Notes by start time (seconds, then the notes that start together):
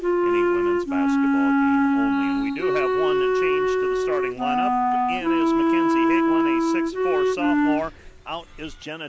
0.00 F4
0.85 C#4
2.58 F#4
4.35 B3
5.21 E4
6.92 F#4
7.37 D4